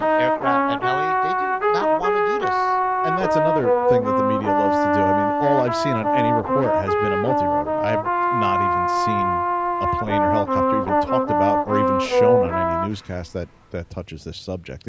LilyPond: \new Staff \with { instrumentName = "trombone" } { \time 4/4 \tempo 4 = 149 dis'4 cis'4 fis'2 | gis'8 dis'8 gis'4 fis'2 | dis'4 b4 c'4 d'4~ | d'2 e'4 d'4 |
c'8 dis'8 gis'4 d'4 dis'4 | f'1~ | f'4 d'4 c'4 d'8 c'8 | d'4 c'4 b4 e'4 | }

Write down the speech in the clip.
aircraft, and heli, they do not want to do this. And that's another thing that the media loves to do. I mean, all I've seen on any report has been a multi-rotor. I have not even seen a plane or helicopter even talked about or even shown on any newscast that that touches this subject.